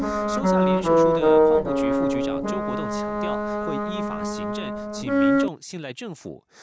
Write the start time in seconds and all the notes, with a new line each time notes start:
0.00 G#3
0.42 F#3
0.83 E3
1.19 D#3
1.64 C#3
2.42 G#3
5.05 C#4